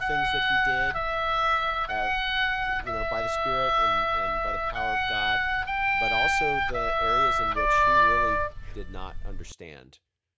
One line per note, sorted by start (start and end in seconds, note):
0.00 0.94 F#5
0.94 1.88 E5
1.88 2.82 F#5
2.85 4.74 E5
4.74 5.66 F#5
5.66 6.72 G5
6.73 7.55 E5
7.55 8.50 D5